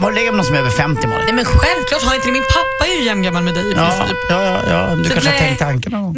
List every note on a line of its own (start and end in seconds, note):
0.00 0.95 B4
0.95 1.43 A4
1.44 1.92 B4
1.93 2.86 C5
2.86 5.77 B4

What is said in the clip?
Har du legat med någon som är över 50 Malin? Nej men självklart har inte det. Min pappa är ju jämngammal med dig i Ja, princip. ja, ja, ja. Du Så kanske har nej. tänkt tanken någon gång.